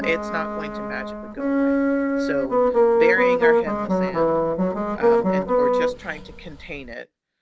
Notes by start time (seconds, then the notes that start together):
0.00 G#3
1.36 C#4
2.49 B3
2.73 A#3
3.15 B3
3.39 A#3
3.66 G#3
3.88 F#3
4.13 E3
4.57 F#3
4.74 G#3
5.01 A#3
5.23 F#3
5.46 B3